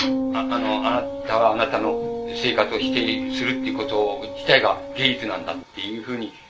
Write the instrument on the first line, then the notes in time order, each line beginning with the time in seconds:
tuba
0.00 C4
0.93 C#4
1.82 A#3
2.80 C4
3.72 C#4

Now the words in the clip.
ああの、あなたはあなたの生活をして、するっていうこと自体が芸術なんだっていうふうに、